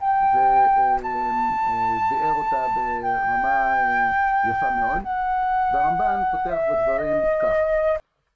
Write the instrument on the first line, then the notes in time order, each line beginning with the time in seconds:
flute
0.00 G5
1.02 A5
3.02 G5
5.02 F#5
6.50 E5
6.98 D#5